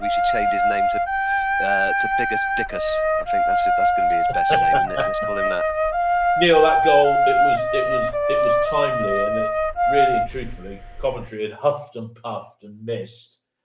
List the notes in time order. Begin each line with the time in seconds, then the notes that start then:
0.00 F5
1.06 G5
2.69 D#5
3.25 F5
4.33 G5
4.86 D#5
5.91 F5
6.51 G5
7.04 F5
7.57 D#5
8.12 D5
8.64 D#5
9.74 F5